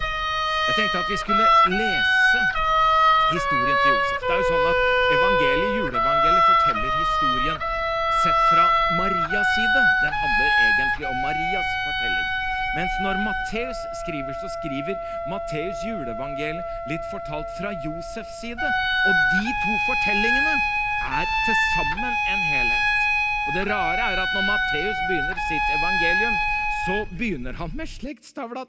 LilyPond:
\new Staff \with { instrumentName = "oboe" } { \time 4/4 \tempo 4 = 71 dis''4. e''8 fis''4 dis''4 | cis''4 b'2 e''4 | dis''4 e''2 fis''4 | gis''4 fis''2. |
e''1~ | e''2 fis''4 gis''4~ | gis''4 a''4 gis''2 | fis''2 gis''2 | }